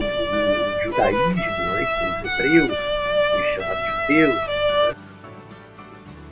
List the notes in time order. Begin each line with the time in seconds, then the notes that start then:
0.00 D5
0.91 B4
1.01 C5
1.10 B4
1.36 E5
2.24 F#5
2.68 D5
3.59 E5
4.47 D5